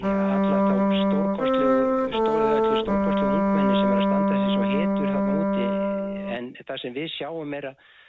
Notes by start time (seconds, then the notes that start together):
0.02 G3
1.38 C4
2.11 A3
2.86 G3